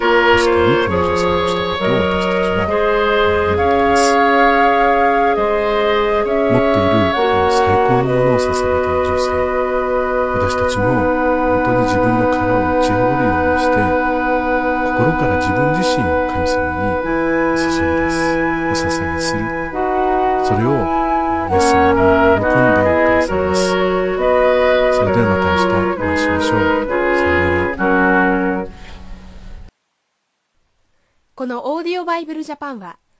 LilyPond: <<
  \new Staff \with { instrumentName = "flute" } { \time 4/4 \tempo 4 = 67 cis''2 dis''2 | f''2 dis''4 e''4 | fis''4 dis''2. | fis''1~ |
fis''2. gis''4~ | gis''2 fis''4 gis''4 | fis''8 e''8 dis''4 cis''4 dis''4 | cis''4 b'2 ais'4 | }
  \new Staff \with { instrumentName = "oboe" } { \time 4/4 ais'8 c''8 cis''2 c''4 | cis''2 c''4 cis''4~ | cis''4 b'2.~ | b'1~ |
b'1~ | b'1 | cis''8 ais'8 fis'8 gis'8 ais'4 b'4 | ais'4 gis'8 ais'8 gis'4 fis'4 | }
  \new Staff \with { instrumentName = "clarinet" } { \time 4/4 f'4 gis'4 ais'4 gis'4~ | gis'1 | fis'1 | dis'1~ |
dis'2. e'4~ | e'2 fis'4 e'4 | cis'4 dis'8 e'8 fis'2~ | fis'8 f'8 dis'4 f'4 cis'4 | }
  \new Staff \with { instrumentName = "bassoon" } { \time 4/4 ais4 f4 fis4 gis4 | cis'2 gis4 cis'4 | ais4 b2.~ | b1~ |
b2. e4~ | e2 dis'4 e'4 | ais4 b4 fis4 b4 | fis4 gis4 cis4 fis4 | }
>>